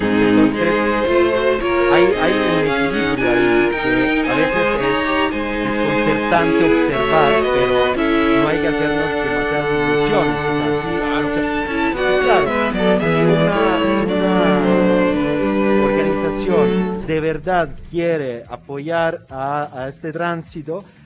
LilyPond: <<
  \new Staff \with { instrumentName = "violin" } { \time 4/4 \tempo 4 = 113 gis'4 c''2 cis''4 | dis''4 f''8 fis''8 gis''4 g''4 | gis''4 ais''4 gis''2~ | gis''4 e''4 dis''4 e''4 |
fis''1~ | fis''4. a''4 fis''4 e''8 | d''8 e''8 d''8 cis''4 d''4 c''8~ | c''8 b'2~ b'8 a'4 | }
  \new Staff \with { instrumentName = "violin" } { \time 4/4 dis'4 gis'4 c''4 ais'4 | gis'2 ais'2 | c''4 cis''4 c''2 | gis'4 cis''4 b'4 a'4~ |
a'1~ | a'2~ a'8 d''8 cis''8 b'8 | a'8 gis'4 e'4 d'4.~ | d'1 | }
  \new Staff \with { instrumentName = "viola" } { \time 4/4 c'4 dis'4 f'8 fis'8 f'4 | dis'4 cis'8 dis'8 f'4 dis'4~ | dis'8 gis'4 g'8 dis'2 | e'4 fis'2 e'4 |
d'1~ | d'2 e'8 fis'4 b8~ | b4. a2~ a8~ | a4 g2 a4 | }
  \new Staff \with { instrumentName = "cello" } { \time 4/4 gis,4 gis4 a4 ais4 | c'4 cis'4 d'4 dis'4 | c'8 gis8 dis'4 gis2 | cis'8 b8 a4 b4 cis'4 |
d'2 d2~ | d8 d'4. cis'8 b8 a8 gis8 | fis8 e4 a8 g8 fis4.~ | fis8 d8 g2 fis4 | }
>>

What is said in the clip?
Entonces, hay, un equilibrio ahí que a veces es desconcertante observar, pero no hay que hacernos demasiadas ilusiones. O sea, sí Y claro, si una, si una eh, organización de verdad quiere apoyar a este tránsito,